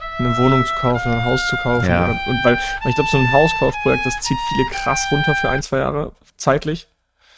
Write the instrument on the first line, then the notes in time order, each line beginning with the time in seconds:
oboe
0.00 E5
0.93 F5
1.87 G5
2.80 A5
3.72 G#5
4.24 A#5
4.72 G5